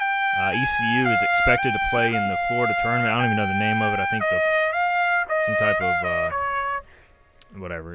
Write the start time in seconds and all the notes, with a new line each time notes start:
0.00 G5
0.52 G#5
1.05 F5
1.57 G5
2.12 F5
3.18 G5
4.20 D#5
4.72 F5
5.28 D#5
5.80 F5
6.03 D#5
6.30 C#5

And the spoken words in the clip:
Uh, ECU is expected to play in the Florida tournament. I don't even know the name of it. I think the some type of uh, whatever.